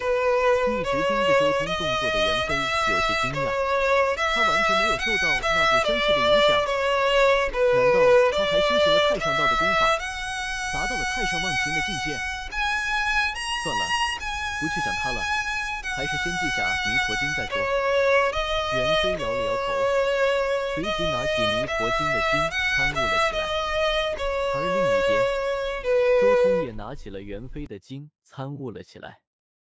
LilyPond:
\new Staff \with { instrumentName = "violin" } { \time 4/4 \tempo 4 = 72 b'4 cis''4 dis''4 e''4 | cis''4 e''4 fis''8 e''8 d''4 | cis''4 b'4 d''4 e''4 | fis''2. gis''4 |
ais''4 gis''2 fis''4~ | fis''4 cis''4 dis''4 cis''4~ | cis''4 dis''4 e''4 fis''8 e''8 | dis''4 cis''2 b'4 | }